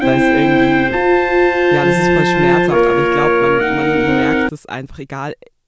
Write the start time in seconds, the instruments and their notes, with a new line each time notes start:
0.00 tuba C4, viola E4, clarinet C5, trumpet G5
0.91 tuba F4, viola F4, trumpet A5
1.82 tuba F3
2.69 tuba A#3, clarinet A#4, trumpet C#5
3.59 viola D#4, trumpet F#5
4.07 tuba C4